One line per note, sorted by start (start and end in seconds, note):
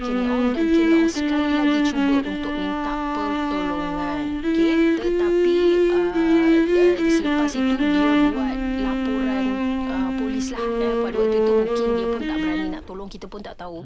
0.00 0.56 B3
0.56 1.12 E4
1.14 1.93 D4
1.93 2.21 C#4
2.24 4.43 D4
4.43 4.99 E4
5.02 6.13 F4
6.13 6.67 E4
6.67 6.95 F4
6.98 7.22 E4
7.22 7.50 D4
7.54 7.79 C4
7.79 8.32 D4
8.32 10.55 C4
10.56 11.12 A#3
11.13 11.66 A3
11.66 12.20 A#3
12.20 12.76 D#4